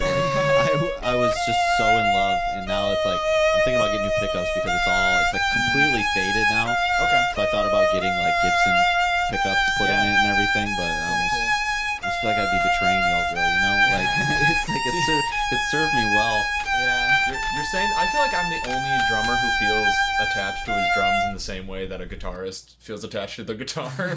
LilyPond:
\new Staff \with { instrumentName = "violin" } { \time 4/4 \tempo 4 = 90 cis''4. dis''8 f''2 | dis''2. f''4 | g''4 gis''4 f''4 dis''4 | f''2 g''2 |
gis''2 f''2 | g''4 gis''4 ais''4 gis''4~ | gis''4 g''4 a''2 | g''2. f''4 | }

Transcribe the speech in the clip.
Like I I was just so in love. And now it's like I'm thinking about getting new pickups because it's all it's like completely mm. faded now. Okay. so I thought about getting like Gibson pickups to put in it and everything but I That'd be almost cool. Almost feel like I'd be betraying the old girl you know like it's like it ser- it served me well Yeah. You're, you're saying I feel like I'm the only drummer who feels attached to his drums in the same way that a guitarist feels attached to the guitar.